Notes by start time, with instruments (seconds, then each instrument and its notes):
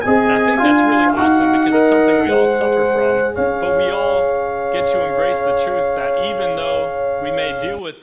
0.00 tuba C4, trombone G#4, horn D#5, trumpet G#5
0.57 tuba D4, trombone F4, horn F5
1.16 tuba D#4, trombone F#4, trumpet F#5
1.70 trombone A#4, horn D#5
2.25 tuba G#3, trombone G#4, horn C5
3.34 tuba C#4, horn C#5, trumpet F5